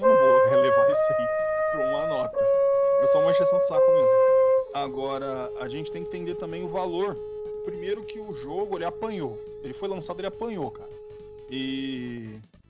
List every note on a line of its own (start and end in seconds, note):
0.01 0.48 C5
0.48 0.92 C#5
0.92 2.32 D#5
2.34 3.73 C#5
3.73 4.66 C5
4.66 12.16 G#4